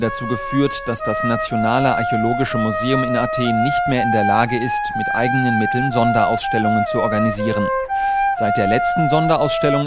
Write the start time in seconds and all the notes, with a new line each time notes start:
0.00 C#5
0.98 D#5
1.49 F5
2.47 D#5
3.44 F5
3.95 G5
4.45 G#5
4.92 G5
5.90 F5
6.42 G5
6.62 F5
6.86 D#5
7.37 C5
7.88 G5
8.35 F5
9.35 E5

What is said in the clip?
dazu geführt, dass das Nationale Archäologische Museum in Athen nicht mehr in der Lage ist, mit eigenen Mitteln Sonderausstellungen zu organisieren. Seit der letzten Sonderausstellung